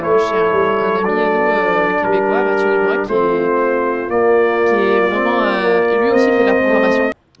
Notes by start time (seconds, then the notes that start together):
0.00 A3 E4 A4 C#5
0.51 G3
1.02 F#3 D4 D5
2.04 G3 G4 A#4
3.07 A3 C4 F4 C5
4.07 A#3 D5
5.10 C4
5.60 A#3
6.10 C4 C5 D#5
6.66 A3